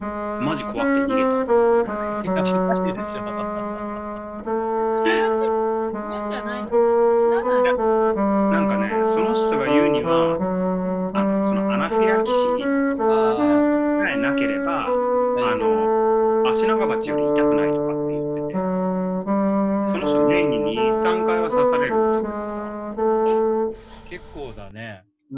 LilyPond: \new Staff \with { instrumentName = "bassoon" } { \time 4/4 \tempo 4 = 81 gis4 cis'8 c'8 ais8 gis8 fis4 | gis2 a2 | gis4 ais4 b8 a8 g4 | a4 d8 e8 fis4 g4 |
a8 b8 cis'8 a8 d'4 cis'4 | b4 a2 d4~ | d4 fis4 g4 d4 | a4 b8 a8 gis4 a4 | }